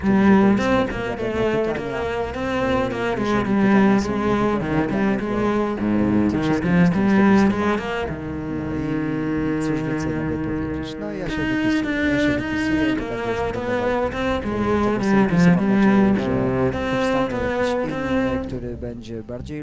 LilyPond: \new Staff \with { instrumentName = "cello" } { \time 4/4 \tempo 4 = 104 g4 c'8 ais8 a4 ais4 | c'4 ais8 gis8 g4 gis4 | dis8 g8 gis4 gis,4 dis8 f8 | g4 gis8 ais8 dis2~ |
dis2.~ dis8 dis'8~ | dis'8 d'4 dis'4 ais4 b8~ | b8 c'8 gis4 g8 f8 g4 | c4 c'4 b4 c'4 | }